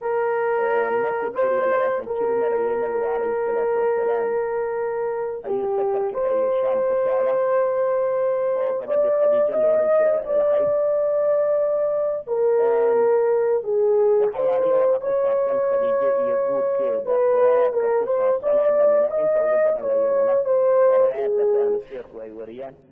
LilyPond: \new Staff \with { instrumentName = "horn" } { \time 4/4 \tempo 4 = 88 ais'2 c''4 ais'4~ | ais'1 | g'4 c''2.~ | c''4 d''4 dis''4 d''4~ |
d''2 ais'2 | gis'4 c''4 cis''2~ | cis''4 b'4 ais'8 c''8 d''4 | dis''4 cis''4 c''4 gis'4 | }